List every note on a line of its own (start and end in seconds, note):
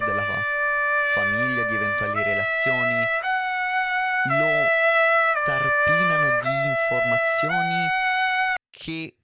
0.00 2.14 D5
2.14 3.21 E5
3.22 4.29 F#5
4.29 5.35 E5
5.35 6.42 D5
6.44 7.49 E5
7.49 8.56 F#5